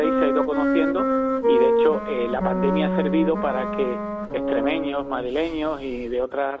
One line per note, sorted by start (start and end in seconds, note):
0.00 0.48 C4
0.48 0.94 C#4
0.94 1.41 C4
1.41 1.89 A#3
1.89 2.36 G#3
2.39 3.32 F#3
3.32 4.28 G#3
4.29 5.24 C#3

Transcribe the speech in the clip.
ahí se ha ido conociendo, y de hecho eh, la pandemia ha servido para que extremeños, madrileños y de otras